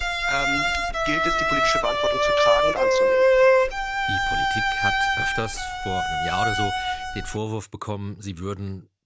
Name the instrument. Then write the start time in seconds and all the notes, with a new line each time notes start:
violin
0.00 F5
0.93 E5
1.83 D5
2.76 C5
3.70 G5
5.56 F#5